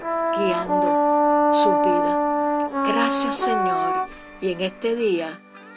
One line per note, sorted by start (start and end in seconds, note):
0.00 0.67 E4
0.67 2.70 D4
2.70 3.38 C#4
3.40 4.08 F#4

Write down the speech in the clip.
guiando su vida. Gracias Señor. Y en este día